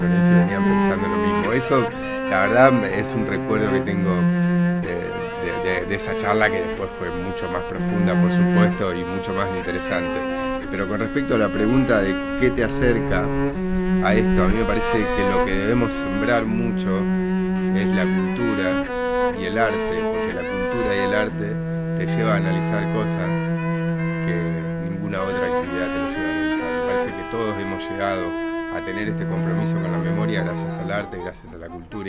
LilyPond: \new Staff \with { instrumentName = "cello" } { \time 4/4 \tempo 4 = 62 f8 g8 gis8 ais8 c'4 c4 | f4 ais4 a4 ais4 | f4 ais4 c'4 cis'4~ | cis'4 cis4 fis4 ais8 b8 |
cis'4 fis2 cis'8 b8 | a4 b4 e2~ | e2 b8 cis'8 dis'8 b8 | e'2 e2 | }